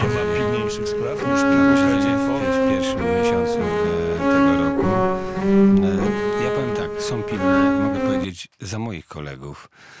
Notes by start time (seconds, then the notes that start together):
0.00 G#3
1.21 C#4
2.39 C4
3.00 A#3
3.60 G#3
4.18 C#4
4.82 F#3
5.39 G3
6.03 G#3
7.37 C#4
7.95 C4